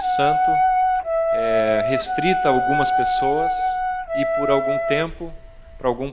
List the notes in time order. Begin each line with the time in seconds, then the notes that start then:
0.00 F#5
1.03 E5
2.02 F#5
4.05 E5